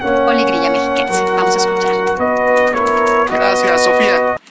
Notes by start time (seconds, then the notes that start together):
0.00 A#3 C#4 C#5 F#5
1.09 F#3 F#4 A#4
2.17 B3 B4 D#5
2.73 E4 A#4 C#5
3.28 F#4 B4 D#5